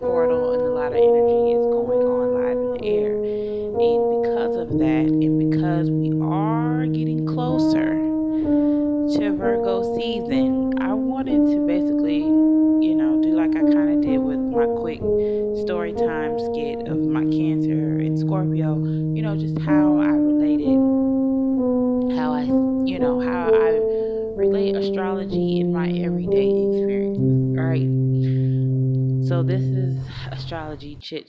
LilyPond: \new Staff \with { instrumentName = "tuba" } { \time 4/4 \tempo 4 = 64 b4 ais4 b4 gis4 | ais4 dis2. | dis'4 d'4 ais4 c'4 | d'4 dis'4. d'8 c'8 ais8 |
gis4 ais4 dis2~ | dis4 d'4 c'4 b4 | c'8 b8 a4 g4 f4 | g4 c2. | }